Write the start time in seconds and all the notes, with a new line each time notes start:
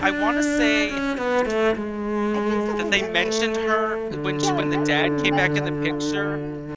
0.00 D4
0.89 C#4
1.17 B3
1.45 A3
1.75 G#3
2.96 A3
4.11 D3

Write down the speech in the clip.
I want to say I think so. that they didn't mentioned her when she yeah, when like, the didn't dad came back in the mention picture. something?